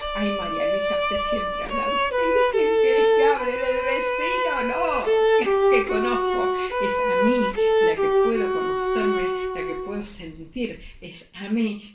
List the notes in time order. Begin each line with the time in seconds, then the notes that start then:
0.00 D5
1.69 C#5
2.11 B4
2.52 A4
3.37 B4
5.04 A4
5.45 G4
5.87 F#4
6.70 B4
7.55 A4
7.96 G4
8.34 F#4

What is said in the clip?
Ay, María Luisa, usted siempre habla de usted. ¿Y de quién querés que hable? ¿Del vecino? No, que, que conozco. Es a mí la que puedo conocerme, la que puedo sentir, es a mí.